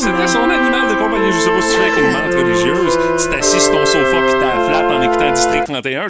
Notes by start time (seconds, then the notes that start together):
0.00 C4 E4 G4 C5
1.14 A3 A4
2.23 F3 F4
2.83 E3 B4
3.37 D3 G4 C5 E5
3.98 C3
4.50 A3 F4 F5
5.09 B4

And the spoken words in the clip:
c'était son animal de compagnie. Je sais pas si tu fais avec une Ah. menthe religieuse. Tu t'assis sur ton sofa puis t'as flatte en écoutant District 31.